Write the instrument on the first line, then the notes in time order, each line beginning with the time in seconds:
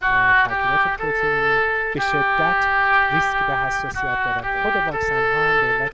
oboe
0.00 F#4
0.49 G4
0.98 A4
1.97 G4
3.93 F#4
4.42 G4
4.92 A4